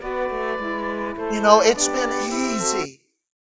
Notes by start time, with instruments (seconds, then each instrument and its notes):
0.00 cello B3, saxophone F#4 B4, oboe D5
0.30 cello A3
0.57 cello G#3, saxophone E4
1.16 cello A3, saxophone A4, oboe C5
1.71 cello B3, saxophone D4 G4, oboe D5
2.28 cello C4, saxophone E4, oboe E5
2.56 saxophone F#4 A4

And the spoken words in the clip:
you know, it's been easy